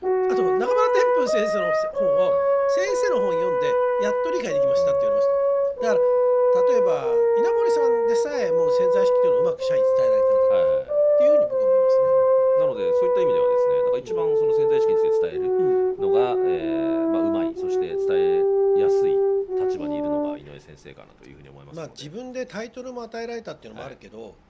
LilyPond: \new Staff \with { instrumentName = "horn" } { \time 4/4 \tempo 4 = 94 fis'4 b'4 dis''4 cis''4~ | cis''8 b'2~ b'8 cis''4~ | cis''4 b'2 ais'4~ | ais'4 b'2 c''4~ |
c''4 d''4 c''2 | b'2 a'2 | fis'4 g'8 fis'8 e'4. fis'8 | g'2~ g'8 fis'8 d'4 | }